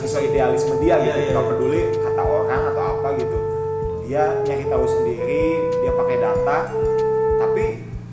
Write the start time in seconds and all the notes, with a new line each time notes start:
0.00 A4
4.14 G#4
4.63 A4
5.16 B4
6.70 A4